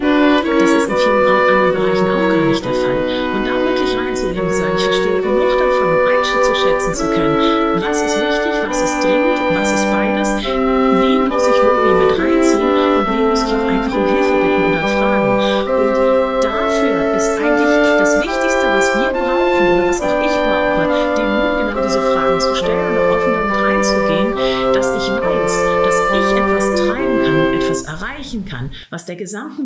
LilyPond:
<<
  \new Staff \with { instrumentName = "oboe" } { \time 4/4 \tempo 4 = 69 b'8 cis''8 d''4 cis''4 b'4~ | b'4 cis''4 d''2 | e''4 fis''4 g''2 | e''4 d''4 e''4. f''8 |
g''2 e''2 | f''4 g''4 a''4 g''4 | f''4 e''4 d''2 | e''8 f''8 d''2 c''4 | }
  \new Staff \with { instrumentName = "horn" } { \time 4/4 fis'8 ais'8 b'4 ais'4 fis'4~ | fis'4 ais'4 b'2 | a'2 b'2 | g'4 b'8 a'8 g'4 a'4 |
g'4 b'4 c''4 e''4 | d''4 c''2 d''4~ | d''4 c''2 b'4 | c''2~ c''8 b'8 g'4 | }
  \new Staff \with { instrumentName = "viola" } { \time 4/4 d'8 e'8 fis'4. e'8 dis'4~ | dis'4 fis'2 g'4 | e'4 d'2. | c'4 g'8 fis'8 e'8 d'8 c'4 |
d'4 g'2 a'4~ | a'4 g'4 f'4 d'4~ | d'4 g'4 a'4 g'4~ | g'4 a'4 g'8. f'16 e'4 | }
  \new Staff \with { instrumentName = "bassoon" } { \time 4/4 d'8 cis'8 b4 fis4 b,4~ | b,4 fis4 b2 | cis'4 d'4 b4 g4 | c'4 b4 c'8 b8 a4 |
b4 g4 c'4 cis'4 | d'4 e'4 f'4 b4~ | b4 c'4 f4 g4 | c4 f4 g4 c4 | }
>>